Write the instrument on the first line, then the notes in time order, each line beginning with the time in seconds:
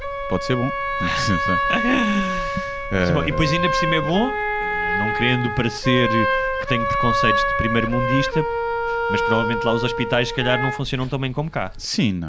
oboe
0.00 C#5
3.29 C5
4.12 G#4
5.83 C5
6.66 C#5
7.90 C5
8.31 A#4
10.39 G#4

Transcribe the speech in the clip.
pode ser bom. Não Bom, E depois ainda por cima é bom, eh, não querendo parecer que tenho preconceitos de primeiro mundista, mas provavelmente lá os hospitais se calhar não funcionam tão bem como cá. Sim, não.